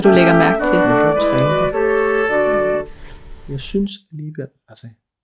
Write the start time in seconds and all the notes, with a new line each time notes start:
0.00 A3 C#4 G4 E5
0.57 B3 D4 F#4 D5
0.87 A3
1.14 G#3 E4 B4
1.45 F#4
1.71 A3 G4 A4 C#5
2.27 D3 F#4 D5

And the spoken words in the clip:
du lægger mærke til? Man kan jo træne det. Mm. Jeg synes alligevel, altså,